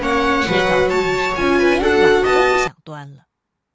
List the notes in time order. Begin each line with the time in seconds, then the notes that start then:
0.00 A#3 C#4 C#5 F#5
0.46 F#3 F#4 B4
0.89 C#5 A5
1.35 C#4 F4 G#5
1.59 B4
1.78 D4 F#4 A4 F#5
2.23 B3 D#5 A5